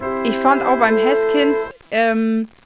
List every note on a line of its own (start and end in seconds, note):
0.00 0.85 C4
0.00 1.71 E4
0.00 0.87 G4
0.00 1.71 C5
0.85 1.71 A3
0.85 1.71 A4